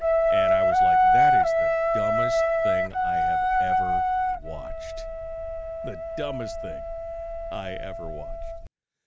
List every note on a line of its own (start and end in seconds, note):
0.00 0.71 E5
0.71 1.43 F#5
1.43 2.87 E5
2.92 4.35 F#5
4.35 8.67 E5